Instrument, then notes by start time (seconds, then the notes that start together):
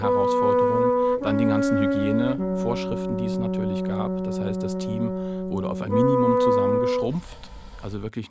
bassoon
0.00 B3
1.19 C#4
2.36 F#3
5.88 B3